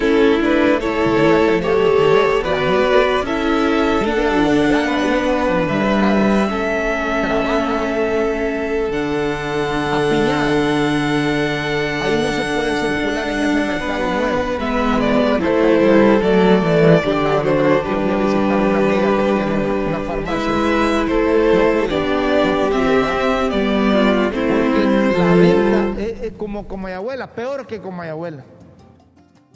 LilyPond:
<<
  \new Staff \with { instrumentName = "violin" } { \time 4/4 \tempo 4 = 74 a'8 b'8 cis''4 a'4 d''4 | e''4 fis''2 e''4~ | e''2. fis''4~ | fis''1~ |
fis''2 e''8 d''8 c''4 | d''4. c''8 b'2~ | b'4 e''4 c''4 d''4 | e''4 d''4 c''2 | }
  \new Staff \with { instrumentName = "violin" } { \time 4/4 e'4 a'4 cis''4 b'4 | a'2 b'2 | a'1~ | a'1~ |
a'4 b'2 a'4~ | a'4 g'8 fis'8 g'2~ | g'4 b'4 a'4 g'4~ | g'4. f'8 e'4 a'4 | }
  \new Staff \with { instrumentName = "viola" } { \time 4/4 cis'8 d'8 e'4 g'4 fis'4 | e'4 d'2. | cis'2. d'4~ | d'1~ |
d'2 b4 e'4 | a4 d'2.~ | d'4 e'2 d'4 | c'4 b4 c'4 f'4 | }
  \new Staff \with { instrumentName = "cello" } { \time 4/4 a2. b4 | cis'4 d'4 b4 g4 | a2. d4~ | d1 |
d'4 b4 gis4 a8 g8 | fis8 e8 d4 g2~ | g4 gis4 a4 b4 | c'4 g4 a8 g8 f8 g8 | }
>>